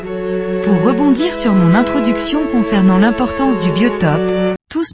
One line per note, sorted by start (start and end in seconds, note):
0.00 1.13 F#3
0.00 1.17 F#4
0.00 1.16 A4
0.06 1.18 C#5
1.16 2.27 G#3
1.16 3.43 E4
1.16 2.27 B4
1.16 2.31 E5
2.27 3.40 A3
2.27 4.54 A4
2.27 3.99 C#5
3.44 4.00 G#3
3.44 4.56 F#4
3.99 4.56 F#3
3.99 4.56 D5